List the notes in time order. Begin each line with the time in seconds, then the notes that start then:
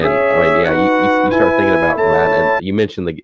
0.00 C#4 G#4 C#5 E5
0.64 D#4 F#4 B4 F#5
1.29 E4 G#5
1.95 A3 C#5 A5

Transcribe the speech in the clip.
And I mean, yeah, you, you, you start thinking about Madden, and you mentioned the,